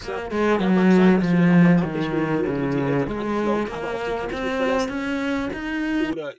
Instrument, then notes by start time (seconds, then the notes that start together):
cello
0.03 A#3
0.31 G#3
0.59 F#3
1.21 F3
1.83 D#3
2.46 C#3
3.07 G#3
3.67 A#3
4.32 C4
4.88 C#4
5.53 D#4